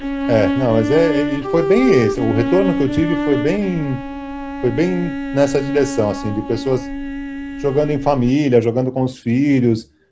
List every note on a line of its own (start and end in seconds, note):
0.00 0.68 C#4
0.68 1.41 D4
1.43 2.15 G4
2.15 2.86 C#4
2.86 3.58 D4
3.61 8.31 C#4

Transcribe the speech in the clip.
É, não, mas é, é foi bem esse. O retorno que eu tive foi bem, foi bem nessa direção, assim, de pessoas jogando em família, jogando com os filhos.